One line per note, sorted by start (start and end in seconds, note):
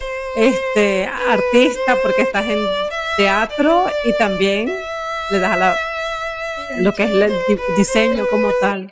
0.00 1.15 C5
1.17 1.74 B4
1.74 2.33 C5
2.34 2.90 D5
2.90 3.48 E5
3.49 4.66 D5
4.66 6.97 E5
6.97 7.26 D5
7.27 7.56 C5
7.57 7.86 B4
7.86 8.15 C5
8.15 8.72 B4